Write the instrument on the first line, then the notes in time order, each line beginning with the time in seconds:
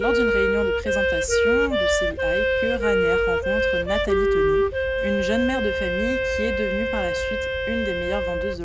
clarinet
0.00 A#4
0.84 C5
1.28 A#4
1.70 D5
2.17 C5
2.79 A#4
3.42 C5
3.85 D5
4.07 G4
4.71 C5